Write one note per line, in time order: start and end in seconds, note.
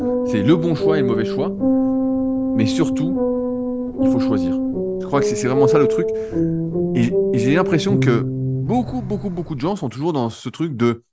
0.00 0.79 B3
0.79 1.58 G3
1.60 3.14 C4
3.14 3.93 B3
3.97 4.73 C4
4.73 5.12 F#3
5.12 5.52 G#3
5.52 6.31 A3
6.32 6.71 E3
6.73 7.09 F3
7.09 7.88 G3
7.89 8.68 C3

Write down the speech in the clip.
C'est le bon choix et le mauvais choix. Mais surtout, il faut choisir. Je crois que c'est vraiment ça le truc. Et, j'ai l'impression que beaucoup, beaucoup, beaucoup de gens sont toujours dans ce truc de